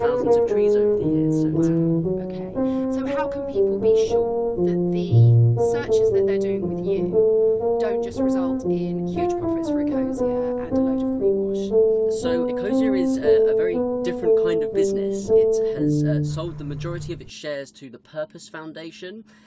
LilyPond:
\new Staff \with { instrumentName = "tuba" } { \time 4/4 \tempo 4 = 118 b8 ais8 gis4 dis4 e4 | fis4 c'4 cis'4 g8 a8 | ais4 f4 ais,4 ais8 a8 | g4 f8 g16 f16 a4 ais4 |
c'4 f4 f'8 e'8 d'8 c'8 | b4 c'4 g4 a4 | b4 c'4 a4 b4 | a4 g4 a4 d4 | }